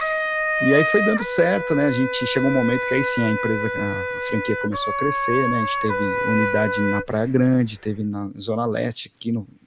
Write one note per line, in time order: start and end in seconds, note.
0.00 1.18 D#5
1.18 4.71 B4
4.72 5.88 C#5
5.88 7.06 B4